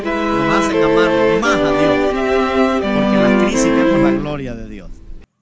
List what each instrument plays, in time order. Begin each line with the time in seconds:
0.00 cello G#3, viola E4, violin B4 E5
0.71 cello A3, violin A4 C5
1.40 cello B3, viola D4, violin G4 D5
2.09 viola C4, cello C4, violin E5
2.81 cello G3, viola B3, violin D5
3.18 violin F4
3.51 cello A3, viola C4, violin E4 C5
3.85 cello G3, viola E4